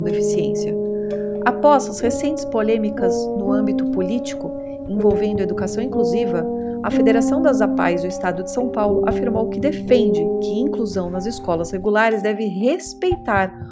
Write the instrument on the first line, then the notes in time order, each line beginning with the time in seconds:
tuba
0.00 G#3
2.03 C#4
2.97 A#3
3.45 C4
3.94 C#4
4.96 G#3
5.91 A#3
6.90 C4
7.86 C#4
8.88 G3
9.88 G#3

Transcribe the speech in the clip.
deficiência. Após as recentes polêmicas no âmbito político envolvendo educação inclusiva, a Federação das APAES do Estado de São Paulo afirmou que defende que inclusão nas escolas regulares deve respeitar